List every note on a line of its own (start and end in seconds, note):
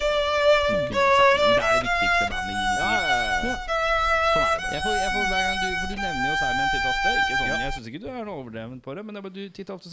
0.00 0.90 D5
0.92 1.37 C#5
1.37 1.60 D5
1.61 1.83 E5
1.84 2.29 F5
2.31 3.67 F#5
3.67 4.58 E5
4.58 5.95 F#5
5.96 7.79 G5